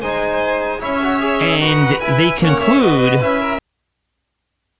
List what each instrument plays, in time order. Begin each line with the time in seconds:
0.00 double bass G#3, trombone D#4, violin C5 G#5
0.79 double bass C#4, trombone E4, violin C#5 E5
1.02 trombone F#4
1.19 trombone G#4
1.60 double bass D#4, trombone F#4, violin B4 F#5
1.99 trombone E4, double bass E4, violin G#5
2.38 double bass A#3, trombone C#4, violin C#5 F#5
2.59 violin E5
2.79 double bass B3, trombone F#4, violin B4 D#5
3.20 double bass C#4, trombone E4, violin E5
3.40 violin A#4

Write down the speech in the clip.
And they conclude